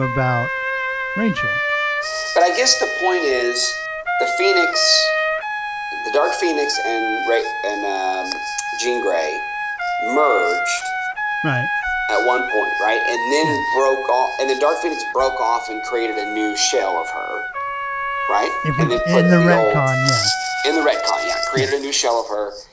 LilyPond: \new Staff \with { instrumentName = "trumpet" } { \time 4/4 \tempo 4 = 89 c''2 d''4 dis''4~ | dis''2 f''4 dis''4 | gis''2 g''4 gis''4~ | gis''2~ gis''8 f''4. |
fis''8 gis''4 fis''4 gis''4 ais''8~ | ais''8 gis''2 fis''4.~ | fis''2 cis''2 | dis''4 e''4 fis''4 e''4 | }